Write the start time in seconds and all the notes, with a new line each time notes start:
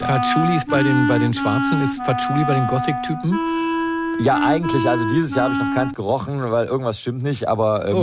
0.00 B3
0.66 D4
1.32 C#4
1.95 B3
3.28 E4
4.29 D4
4.59 E4
5.27 C#4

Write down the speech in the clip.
Ja. Patchouli ist bei den, bei den Schwarzen, ist Patchouli bei den Gothic-Typen? Ja, eigentlich. Also dieses Jahr habe ich noch keins gerochen, weil irgendwas stimmt nicht, aber äh, oh.